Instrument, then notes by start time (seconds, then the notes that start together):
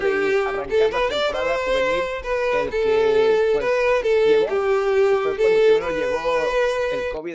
violin
0.00 G4
0.69 A4
0.91 B4
1.10 D5
1.32 C5
2.23 B4
2.71 A4
3.60 B4
4.02 A4
4.49 G4
5.38 A4
5.80 B4